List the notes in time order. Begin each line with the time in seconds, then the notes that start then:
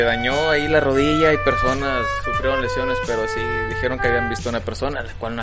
0.00 F#5
0.93 E5
1.33 D5
1.78 C#5
2.23 D5
2.41 C5
2.63 B4
3.08 A4
3.97 G4